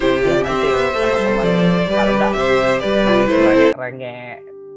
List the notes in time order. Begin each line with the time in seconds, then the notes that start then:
0.00 C3 E4 G4 C5
0.22 F4 D5
0.43 C4 G4 C5 E5
0.70 B3
0.93 A3 A4
1.17 G3
1.42 F3 D5
1.87 G3 G4 B4
2.32 C3 C5 E5
2.80 G3 B4 D5
3.07 F4
3.26 A3 E4 C5
3.52 C4 A4